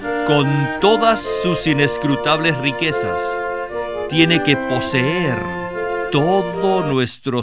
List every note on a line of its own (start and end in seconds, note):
0.00 0.42 A#3
0.00 0.39 D4
0.00 1.22 A#4
0.00 0.41 F5
0.39 0.80 D#4
0.39 0.83 D#4
0.39 0.80 G5
0.80 1.23 D4
0.80 4.27 F4
0.80 1.21 F5
1.22 1.64 A3
1.22 1.63 C5
1.22 1.64 D#5
1.64 2.86 A#3
1.64 2.87 A#4
1.64 2.87 D5
2.88 3.70 A3
2.88 3.71 C5
2.88 3.68 F5
3.68 4.10 A#3
3.68 3.91 A#4
3.68 4.09 D5
3.91 4.11 G#4
4.09 4.51 B3
4.09 4.50 G4
4.09 4.90 G5
4.27 4.48 D4
4.50 4.91 C4
4.50 4.91 E4
4.50 6.13 C5
4.90 5.73 F3
4.90 6.53 F4
4.90 5.72 A5
5.72 6.12 A3
5.72 6.13 F5
6.12 6.51 A#3
6.12 6.93 A#4
6.12 6.54 D5
6.51 6.92 G3
6.51 6.93 A#3
6.51 6.93 D#5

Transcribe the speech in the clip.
con todas sus inescrutables riquezas, tiene que poseer todo nuestro